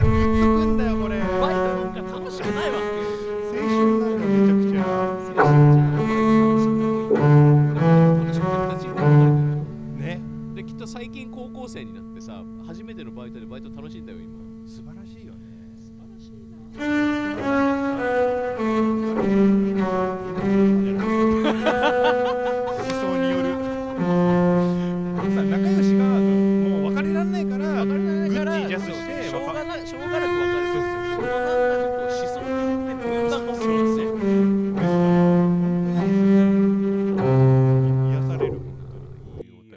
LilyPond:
\new Staff \with { instrumentName = "double bass" } { \time 4/4 \tempo 4 = 50 a4 fis4 gis4 a8 g8 | fis8 d8 a4 d8 e8 fis8 d8 | a1~ | a2 d'8 cis'8 b8 a8 |
g8 fis8 g8 a8 b4 c'4 | f4 g2. | e'4 f'4 b4 c'8 ais8 | a8 g8 f4 g4 c4 | }